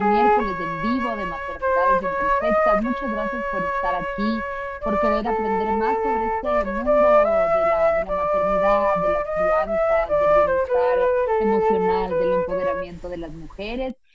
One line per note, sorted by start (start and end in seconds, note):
0.00 0.39 G#4
0.39 1.59 C#5
1.61 2.01 C5
2.02 2.40 C#5
2.40 2.80 D#5
2.83 4.81 C#5
4.81 5.21 D5
5.25 6.43 A4
6.43 6.63 D5
6.64 6.84 C#5
6.85 7.24 D5
7.24 8.05 E5
8.07 9.24 D5
9.24 9.65 D#5
9.66 10.07 E5
10.08 10.46 D5
10.46 10.67 C5
10.68 11.27 B4
11.27 12.07 A4
12.09 12.48 B4
12.48 12.88 C#5